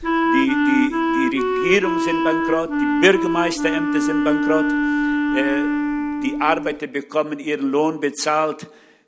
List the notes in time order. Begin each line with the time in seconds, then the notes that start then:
0.02 E4
0.46 D4
0.89 E4
1.33 F#4
1.80 E4
2.67 D4
3.09 E4
3.54 D4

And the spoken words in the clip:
die, die, die Regierung sind bankrott, die Bürgermeisterämter sind bankrott, äh, die Arbeiter bekommen ihren Lohn bezahlt